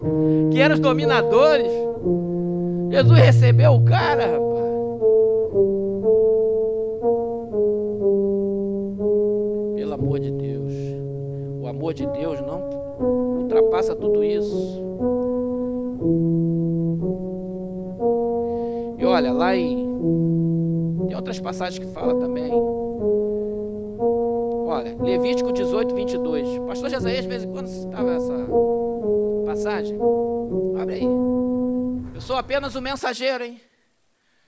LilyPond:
\new Staff \with { instrumentName = "tuba" } { \time 4/4 \tempo 4 = 60 dis4 ais4 f4 ais,4 | ais4 a8 g8 a4 ais8 gis8 | g4 gis4 cis2 | cis'4 b8 a8 gis8 fis8 b4 |
e4 fis4 ais4 b4 | e4 fis4 b8 ais8 gis4 | ais4 b2 fis4 | b8 ais8 gis4 ais8 fis8 b4 | }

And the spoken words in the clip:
que eram os dominadores. Jesus recebeu o cara, rapaz. Pelo amor de Deus. O amor de Deus não ultrapassa tudo isso. E olha, lá em. Tem outras passagens que fala também Olha, Levítico 18, 22. Pastor Jesaías, de vez em quando, citava essa passagem. Abre aí. Eu sou apenas o mensageiro, hein?